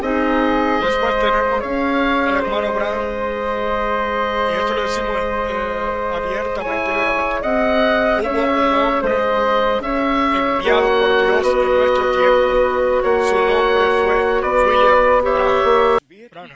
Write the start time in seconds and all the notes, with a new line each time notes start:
0.00 C4 D#4 G#4 D#5
0.81 G#3 G#4 C5
1.60 C#4 C#5 F5
2.40 G#3 C5 D#5
6.59 E4 C#5 G#5
7.42 C4 D#5 F#5
8.23 C#4 C#5 E5
9.01 G#3 C5 D#5
9.79 C#4 C#5 E5
10.63 A#3 F#4 F#5
11.42 B3 B4 D#5
13.02 A#3 C#5 F#5
14.41 B3 B4 D5
15.22 G4 C#5 E5
15.63 A#3